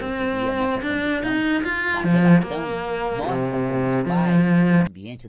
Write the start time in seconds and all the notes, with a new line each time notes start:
0.00 C4
0.82 D4
1.23 D#4
1.63 F4
2.03 F3
2.42 A#3
3.25 C3
4.05 F3